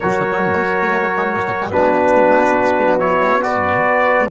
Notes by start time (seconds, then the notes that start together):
0.00 F#3 F#4 A#4 C#5
1.70 B3 D4 F#4 B4
2.99 E4 C#5
3.41 F#4 B4 D5